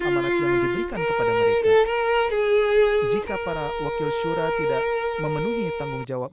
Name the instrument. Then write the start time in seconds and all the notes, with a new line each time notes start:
violin
0.00 F4
0.95 A#4
1.62 A4
1.85 A#4
2.30 G#4
3.26 A#4